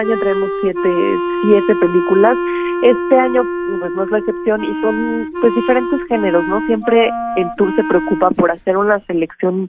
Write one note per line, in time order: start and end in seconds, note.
0.00 0.72 G4
0.72 4.52 F4
4.55 5.31 D#4
5.31 6.07 F4
6.08 6.79 D#4
6.79 7.55 A#3
7.56 8.32 D#4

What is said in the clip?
año traemos siete, siete películas. Este año, pues no es la excepción y son, pues, diferentes géneros, ¿no? Siempre el tour se preocupa por hacer una selección,